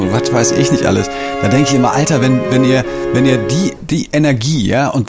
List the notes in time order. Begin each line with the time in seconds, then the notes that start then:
0.00 C#3 F4 C#5
0.06 G#4
0.96 C#4 G#4 C#5 F5
1.89 G#3 D#5
2.14 C5
2.38 F#4
2.81 C#3 F4 G#4 C#5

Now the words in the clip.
und was weiß ich nicht alles, da denke ich immer, Alter, wenn, wenn ihr, wenn ihr die, die Energie, ja, und